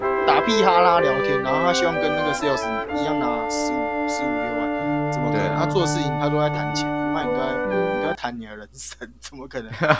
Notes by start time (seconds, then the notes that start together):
0.00 C4 E4 G4 C5
0.23 B3
0.46 A3 A4
0.70 C5
0.95 G3 G4 D5
1.18 B4
1.44 C4 C5 E5
1.68 F#5
1.91 B3 D5 G5
2.17 F4
2.38 C#4 E4 A4 A5
2.62 G5
2.88 D4 F5
4.79 D3
5.78 F#5
6.69 D4
7.20 B3 B4
7.69 G3 G5